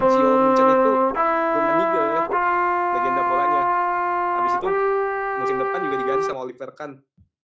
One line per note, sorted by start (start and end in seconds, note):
0.00 1.14 C4
1.14 2.30 E4
2.32 4.63 F4
4.65 6.33 G4